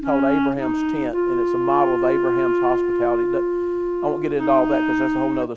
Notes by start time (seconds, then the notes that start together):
0.00 C#4
0.55 D#4
1.10 F4
4.35 D#4